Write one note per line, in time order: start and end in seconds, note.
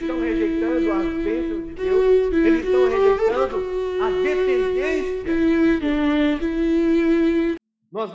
0.00 1.75 E4
1.77 2.32 F#4
2.32 2.61 E4
2.63 2.90 F#4
2.90 3.18 G4
3.18 3.33 A4
3.35 3.50 G4
3.50 5.25 F#4
5.26 5.81 E4
5.81 6.39 D4
6.40 7.56 E4